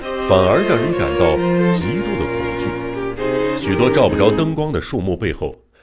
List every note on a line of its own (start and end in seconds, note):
0.00 0.45 C4
0.00 0.48 G4
0.00 1.14 C5
0.00 0.91 D#5
0.47 0.92 A3
0.47 1.71 F4
0.91 1.36 A#3
0.91 1.36 C#5
1.14 1.58 A#4
1.36 1.81 F3
1.36 1.78 C5
1.58 1.80 A4
1.71 1.81 D#4
1.78 3.18 A#2
1.78 3.16 C#4
1.78 2.92 F4
1.78 3.14 A#4
2.93 3.16 G4
3.16 3.40 C3
3.16 3.61 D#4
3.16 3.61 G#4
3.16 3.61 C5
3.41 3.62 C#3
3.61 4.06 D#3
3.61 3.73 C#4
3.61 4.06 G4
3.61 4.07 A#4
3.77 3.86 C4
3.86 4.08 C#4
4.06 4.51 G#2
4.06 4.53 C4
4.06 4.52 D#4
4.06 4.54 G#4